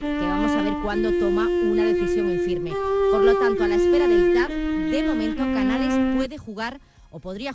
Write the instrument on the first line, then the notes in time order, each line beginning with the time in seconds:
viola
0.01 D4
0.91 F4
2.69 G4
3.57 F4
4.48 D#4
5.36 C4